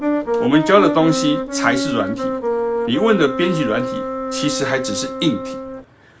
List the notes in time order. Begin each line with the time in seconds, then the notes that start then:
0.00 D4
0.25 A#3
0.49 D#4
0.75 D4
0.98 C4
1.46 C#4
2.16 C4
2.41 A#3
2.92 C4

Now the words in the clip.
我们教的东西才是软体，你问的编曲软体其实还只是硬体。